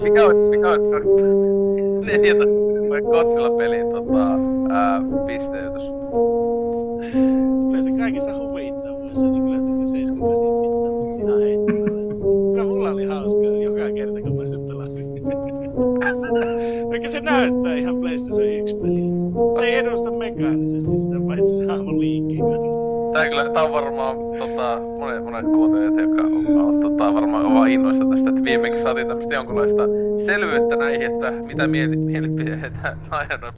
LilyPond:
\new Staff \with { instrumentName = "tuba" } { \time 4/4 \tempo 4 = 59 gis4 g4 gis4 ais4 | c'4 cis'4 ais4 c'4 | cis'4 c'4 ais4 gis4 | g4 gis4 cis4 cis'8 b8 |
ais4 b4 gis8 f8 ais4 | dis8 f8 g8 dis8 ais2~ | ais4 dis'4 d'4 c'4 | ais4 gis4 ais4 dis4 | }